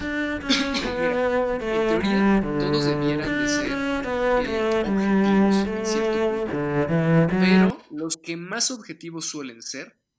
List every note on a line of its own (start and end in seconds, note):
0.00 0.41 D4
0.41 0.82 C#4
0.83 1.60 B3
1.60 2.00 A3
2.02 2.42 G3
2.42 3.23 D3
3.25 3.66 D4
3.67 4.04 C#4
4.04 4.44 B3
4.46 4.85 A3
4.85 5.65 G3
5.65 6.46 A3
6.51 6.88 D3
6.88 7.28 E3
7.31 7.70 F#3